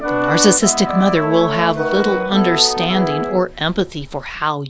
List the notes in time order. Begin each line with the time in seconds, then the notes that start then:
0.00 B3 D4 F#4 D5
0.59 G#3 B3 E4 E5
0.87 D5
1.15 A3 C#5
1.74 D#3 F#4 B4
2.04 F#3
2.28 B2 B3 E4 A4
2.64 D#4
2.87 E3 E4 G#4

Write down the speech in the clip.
the narcissistic mother will have little understanding or empathy for how